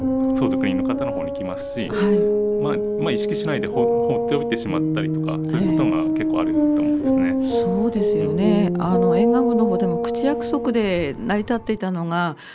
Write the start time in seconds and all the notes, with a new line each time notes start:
0.00 C4
0.93 C#4
1.89 G#3
3.72 A#3
4.65 D#3
5.60 D#4
6.53 D4
7.03 C4
7.49 A#3
7.95 G#3
8.40 F3
8.90 A#3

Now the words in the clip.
相続人の方の方に来ますし、はい、まあ、まあ意識しないで放っておいてしまったりとかそういうことが結構あると思うんですね。えー、そうですよね、うん、あの沿岸部の方でも口約束で成り立っていたのが